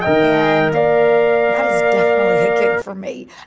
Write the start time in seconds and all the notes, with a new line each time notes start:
0.00 D#3 A#4 D#5 G5
0.70 A#3 D5 F5